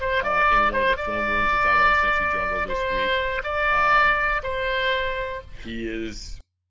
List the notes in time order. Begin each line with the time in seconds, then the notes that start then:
0.00 C5
0.23 D5
0.72 C5
0.96 D5
2.68 C5
3.43 D5
4.43 C5